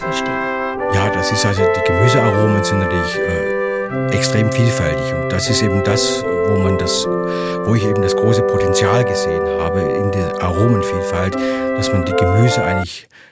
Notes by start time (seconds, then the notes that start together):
0.00 C4 E4 G4 C5
0.78 B3 D4 D5
1.55 A3 A4 C5 E5
1.97 G3
2.32 F3 D5
3.11 G3 G4 B4
3.89 C3 C5 E5
5.44 C4 G4
5.87 B3
6.21 A3 A4
6.60 G3
7.03 F3 D5
7.77 G3 B3 G4
10.51 G4 B4
11.30 C4 C5 E5
12.07 A3 C4 F5
12.48 D4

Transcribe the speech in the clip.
verstehen? Ja, das ist also, die Gemüsearomen sind natürlich äh, extrem vielfältig und das ist eben das, wo man das, wo ich eben das große Potenzial gesehen habe in der Aromenvielfalt, dass man die Gemüse eigentlich